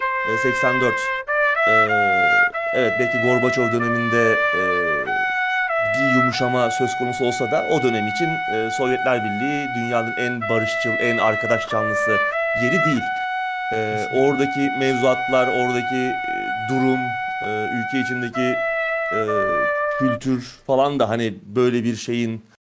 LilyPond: \new Staff \with { instrumentName = "trumpet" } { \time 4/4 \tempo 4 = 95 c''2 d''8 e''8 f''4 | e''2 d''2 | fis''4 e''4 fis''2~ | fis''1~ |
fis''8 e''2 d''4 e''8~ | e''8 fis''2.~ fis''8~ | fis''1~ | fis''4 e''4. d''4. | }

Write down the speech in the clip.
e, 84 e, evet belki Gorbaçov döneminde e, bir yumuşama söz konusu olsa da o dönem için e, Sovyetler Birliği dünyanın en barışçıl, en arkadaş canlısı yeri değil. E, oradaki mevzuatlar, oradaki e, durum, e, ülke içindeki e, kültür falan da hani böyle bir şeyin